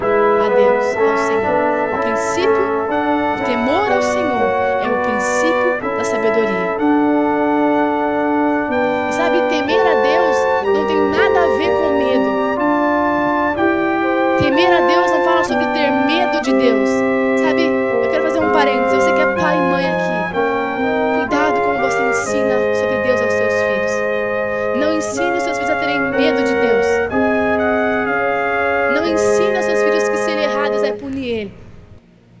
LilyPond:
<<
  \new Staff \with { instrumentName = "trumpet" } { \time 4/4 \tempo 4 = 62 e''2. fis''4~ | fis''4 d''4 e''4 fis''4~ | fis''4 g''4 a''4 ais''4~ | ais''4 a''4 g''4 a''4 |
g''4 e''2 f''4 | gis''4 g''4 f''4 dis''4~ | dis''2 f''4 fis''4 | gis''8 fis''8 f''4 dis''2 | }
  \new Staff \with { instrumentName = "horn" } { \time 4/4 b'4 a'2. | d''8 cis''8 b'4 a'2~ | a'4 b'4 c''4 ais'8 c''8 | d''2~ d''8 c''4. |
d''4 c''2.~ | c''4 ais'4 gis'8 ais'8 c''4~ | c''2 cis''2 | dis''4 cis''4 c''2 | }
  \new Staff \with { instrumentName = "trombone" } { \time 4/4 e'8 b8 cis'8 d'8 e'8 cis'8 d'8 e'8 | fis'2 e'4 d'4~ | d'2 fis'4 g'4~ | g'4 f'4 g'4 f'4 |
d'4 g'2 c'4 | f'8 dis'8 cis'8 dis'8 f'8 g'8 gis'4~ | gis'2. ais'4 | gis'1 | }
  \new Staff \with { instrumentName = "tuba" } { \time 4/4 gis4 a8 b8 cis'8 a8 d'8 cis'8 | b8 ais8 b4 cis'4 d'4~ | d'4 b4 a4 g8 a8 | ais8 c'8 d'4 e'4 f'4 |
b4 c'4. ais8 gis8 g8 | f4 ais8 c'8 cis'4 gis4~ | gis2 cis'4 c'8 ais8 | c'4 cis'4 gis2 | }
>>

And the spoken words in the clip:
a Deus, ao Senhor. O princípio, o temor ao Senhor é o princípio da sabedoria. E sabe, temer a Deus não tem nada a ver com medo. Temer a Deus não fala sobre ter medo de Deus. Sabe, eu quero fazer um parênteses. Você que é pai e mãe aqui, cuidado como você ensina sobre Deus aos seus filhos. Não ensine os seus filhos a terem medo de Deus. Não ensine aos seus filhos que se ele errar, Deus vai punir ele.